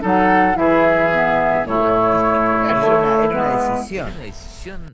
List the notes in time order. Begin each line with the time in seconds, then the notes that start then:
0.00 F#3 D#4 A4 F#5
0.53 E3 E4 G#4 E5
1.12 B3
1.64 A2 A3 E4 C#5
2.80 A3
3.30 G#3 B3 B4